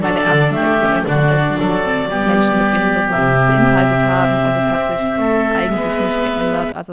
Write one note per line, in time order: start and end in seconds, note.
0.00 0.27 F#3
0.00 0.80 D4
0.00 0.53 A4
0.00 0.51 D5
0.29 0.52 D3
0.51 1.04 A3
0.51 1.06 G4
0.51 1.02 E5
0.81 1.05 C#4
1.05 1.58 D3
1.05 1.82 D4
1.05 1.59 F#4
1.05 3.10 D5
1.59 2.10 F#3
1.59 2.09 A4
1.83 2.09 C4
2.09 3.13 G3
2.09 3.14 B3
2.09 5.19 G4
3.10 4.67 C3
3.10 5.71 C4
3.10 6.72 E5
4.67 5.17 C4
5.17 5.69 A3
5.17 5.71 A4
5.69 6.72 G#3
5.69 6.72 B3
5.69 6.72 B4